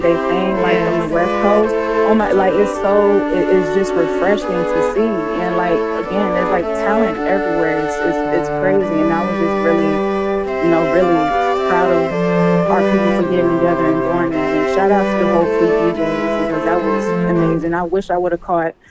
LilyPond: <<
  \new Staff \with { instrumentName = "flute" } { \time 4/4 \tempo 4 = 109 c''2 d''4 c''4 | b'4 a'2. | b'4 cis''2 d''4 | e''4 fis''2. |
d''2. e''4 | f''4 e''4 d''2 | c''2 e''4 d''4 | c''8 d''8 e''4 c''2 | }
  \new Staff \with { instrumentName = "viola" } { \time 4/4 g'4 a'4 b'4 a'4 | g'2 fis'2 | gis'4 a'2~ a'8 gis'8 | a'1 |
b'2. c''4 | d''4. c''4. b'4 | g'2 c''4 b'4 | a'4 b'4 a'4. g'8 | }
  \new Staff \with { instrumentName = "horn" } { \time 4/4 e'2 f'4 e'4 | d'1~ | d'4 e'2 d'4 | cis'4 d'2.~ |
d'4 g'2.~ | g'16 a'16 g'4. a'4 g'8 f'8 | e'2 g'4. f'8 | e'2. a4 | }
  \new Staff \with { instrumentName = "cello" } { \time 4/4 c'4 a4 gis4 a4 | b8 c'8 d'2 cis'4 | b4 a2 b4 | a4 d'2 d4 |
g2. c'4~ | c'8 b8 c'4 f4 g4 | c2 c'4 g4 | a4 gis4 a8 g8 f8 e8 | }
>>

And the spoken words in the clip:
their thing like from the West Coast. Oh my, like it's so it, it's just refreshing to see. And like again, there's like talent everywhere. It's it's it's crazy. And I was just really, you know, really proud of our people for getting together and doing that. And shout out to the whole fleet DJs because that was amazing. I wish I would have caught